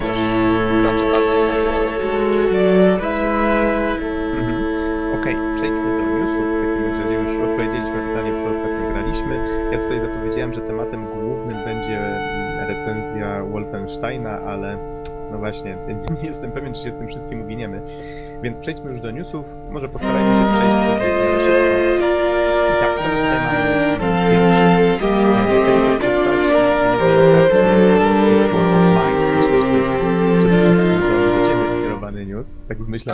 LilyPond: <<
  \new Staff \with { instrumentName = "violin" } { \time 4/4 \tempo 4 = 60 cis''2~ cis''8 d''8 e''4 | cis''1~ | cis''2.~ cis''8 fis''8~ | fis''4. f''2~ f''8~ |
f''1 | dis''2 d''4 g''4 | f''4 dis''4 d''4 c''4 | ais'2 a'4 ais'4 | }
  \new Staff \with { instrumentName = "violin" } { \time 4/4 a'2. b'4 | a'1~ | a'1~ | a'1~ |
a'1 | ais'4 c''4 ais'2 | a'4 g'4 f'8 ais'4 a'8~ | a'8 g'2 f'4. | }
  \new Staff \with { instrumentName = "viola" } { \time 4/4 e'2 fis'4 e'4~ | e'1~ | e'2.~ e'8 d'8~ | d'1~ |
d'1 | c'8 ais8 f'2 dis'8 d'8 | c'4 ais8 c'8 d'4 g'8 d'8~ | d'4 c'4. d'16 dis'16 d'4 | }
  \new Staff \with { instrumentName = "cello" } { \time 4/4 a,4 a4 gis8 fis8 gis4 | a1~ | a2.~ a8. d16~ | d1~ |
d1 | g4 a4 ais4 dis4 | f4 g8 a8 ais4 e8 fis8 | g8 f8 dis8 c8 f4 ais,4 | }
>>